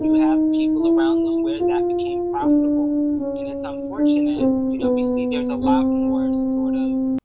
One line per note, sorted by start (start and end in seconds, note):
0.00 0.78 D#4
0.78 1.58 E4
1.59 2.39 F4
2.42 3.17 D4
3.17 3.96 C#4
3.96 4.36 D4
4.39 4.79 C4
4.81 5.61 B3
5.62 7.19 C4